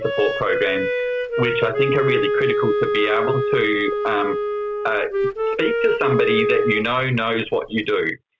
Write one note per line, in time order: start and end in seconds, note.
0.00 0.43 C#5
0.44 1.29 B4
1.29 1.71 A#4
1.71 5.10 G#4
5.10 5.32 G4
5.35 5.56 A4
5.57 5.99 A#4
5.99 6.85 G#4